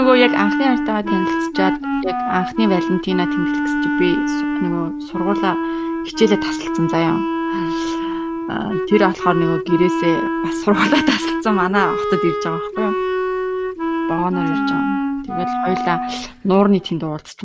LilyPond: \new Staff \with { instrumentName = "clarinet" } { \time 4/4 \tempo 4 = 118 d'2 e'4 d'8 cis'8 | b4 e'4 d'2~ | d'2 e'2 | dis'4 e'2.~ |
e'4 fis'8 e'8 fis'4 e'4~ | e'4 dis'4 e'8 fis'8 gis'4~ | gis'4 fis'2 e'4 | cis'2 b2 | }